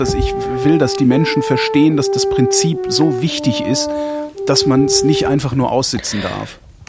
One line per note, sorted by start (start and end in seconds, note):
0.01 1.08 G4
1.08 1.89 A4
1.90 2.70 G4
2.70 3.24 F#4
3.26 4.34 D4
4.34 5.40 G4